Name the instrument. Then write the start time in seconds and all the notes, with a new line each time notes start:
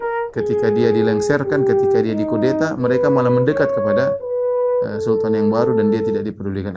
horn
0.00 A#4
0.36 G#4
1.42 G4
2.06 D#4
2.79 B4
3.48 C#5
4.20 B4
4.90 A4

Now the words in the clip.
Ketika dia dilengserkan, ketika dia dikudeta, mereka malah mendekat kepada uh, sultan yang baru dan dia tidak dipedulikan.